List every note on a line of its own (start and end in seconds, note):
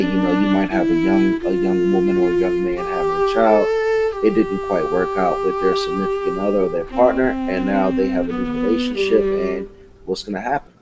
0.00 0.69 D4
0.71 1.40 E4
1.40 2.77 F4
2.77 3.45 G4
3.45 4.12 A4
4.12 6.88 G4
6.91 8.29 C4
8.30 8.95 B3
8.95 9.64 G3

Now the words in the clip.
you know, you might have a young, a young woman or a young man having a child. It didn't quite work out with their significant other or their partner, and now they have a new relationship and what's going to happen?